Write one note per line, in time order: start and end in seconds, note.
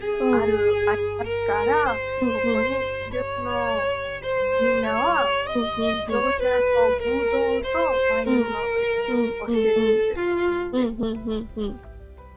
0.00 1.24 G#4
1.24 1.86 A#4
1.86 3.11 C5
3.12 4.21 C#5
4.22 4.84 C5
4.84 5.46 C#5
5.46 6.08 D#5
6.09 6.39 C#5
6.39 6.99 B4
6.99 7.61 A#4
7.63 8.24 C5
8.24 9.49 A#4
9.53 10.15 A4
10.15 10.78 F4